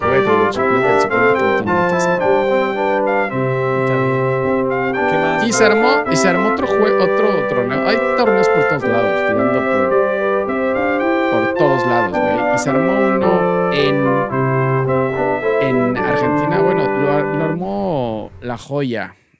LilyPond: <<
  \new Staff \with { instrumentName = "trumpet" } { \time 4/4 \tempo 4 = 109 d''4 e''4 f''8 g''8 a''4 | g''4. f''8 e''2~ | e''8 f''8 g''4 f''4 e''4 | d''2 e''4 f''4 |
g''4 e''4 d''4 e''8 f''8 | g''4 a''4 g''8 f''8 e''4 | d''2 c''4 e''4~ | e''4 d''8 c''8 b'2 | }
  \new Staff \with { instrumentName = "horn" } { \time 4/4 ais'8 a'8 g'4 a'8 ais'8 c''4~ | c''4 b'4 g'2~ | g'2 a'4 g'8 a'8 | b'2 c''2 |
d''4. c''4 b'8 c''4~ | c''2 d''4 c''4~ | c''4 b'4 g'2 | c''8 b'8 a'4 g'2 | }
  \new Staff \with { instrumentName = "trombone" } { \time 4/4 g'8 f'8 e'8 d'8 c'4 f'8 e'8 | d'8 c'8 d'4 c'2~ | c'4 d'4 c'8 d'8 e'8 f'8 | g'2. a'4 |
g'1~ | g'4 f'4 d'4 g'4 | a'4 g'8 f'8 e'4 c'8 d'8 | e'4 d'2. | }
  \new Staff \with { instrumentName = "tuba" } { \time 4/4 g4 c'8 ais8 a8 g8 f4 | g2 c2 | c'4 b4 a4 c'4 | g2 c'8 b8 a4 |
b4 c'4 g4 c'8 d'8 | e'4 f'4 b4 c'4 | f4 g4 c4 c'8 b8 | a8 g8 fis8 d8 g2 | }
>>